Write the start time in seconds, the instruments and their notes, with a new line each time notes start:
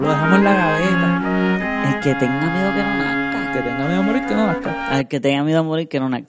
0.00 cello G#3, clarinet C4, oboe D#4, trumpet G#4
0.21 clarinet C#4, trumpet A#4
0.40 clarinet D#4, oboe G#4, trumpet C5
0.79 cello F3, clarinet C#4, trumpet C#5
1.20 cello F#3, oboe A#4, trumpet D#5
1.58 cello G#3, clarinet C4, oboe G#4
2.00 cello C#3, clarinet C#4, trumpet F5
3.82 cello C#4
4.23 cello B3
4.62 cello A#3, oboe A#4, trumpet G5